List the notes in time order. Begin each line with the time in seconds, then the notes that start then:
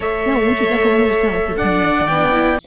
0.00 A3 A4 C#5 E5
1.56 D4 D5 F#5
2.07 B3 D4 G5
2.32 E4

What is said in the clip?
那舞曲在工作上是拼命三郎